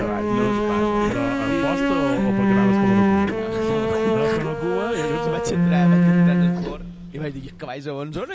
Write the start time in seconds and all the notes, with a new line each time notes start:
0.00 G#3
1.12 C#4
2.17 G3
3.30 A3
4.41 A#3
5.53 F3